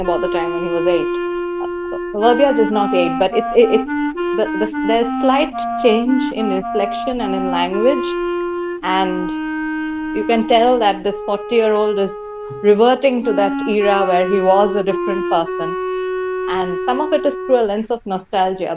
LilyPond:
\new Staff \with { instrumentName = "clarinet" } { \time 4/4 \tempo 4 = 109 f'1 | dis'8 d'8 c'4 ais8 c'8 d'8 f'8 | dis'8 d'8 c'4 ais4 d'8 c'8 | ais4 c'4 f'2 |
dis'1 | gis'1 | cis'4 fis'2 f'4 | fis'1 | }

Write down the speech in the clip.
about the time when he was eight. Uh, the verbiage is not eight, but it's it, it's the, the there's slight change in inflection and in language, and you can tell that this 40 year old is reverting to that era where he was a different person. And some of it is through a lens of nostalgia,